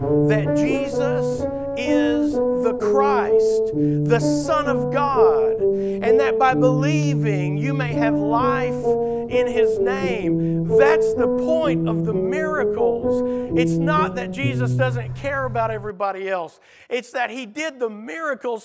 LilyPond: \new Staff \with { instrumentName = "tuba" } { \time 4/4 \tempo 4 = 129 d4 d'8 cis'8 b4 cis'4 | d'4 b4 gis4 a4 | d4 d'8 cis'8 b4 a4 | g4 a4 d2~ |
d4 d'4 b4 ais4 | b8 a8 g8 fis8 e4 a4 | b4 e4 fis4 gis8 ais8 | b4 e4 fis4 b,4 | }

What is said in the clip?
that Jesus is the Christ, the Son of God, and that by believing you may have life in his name. That's the point of the miracles. It's not that Jesus doesn't care about everybody else, it's that he did the miracles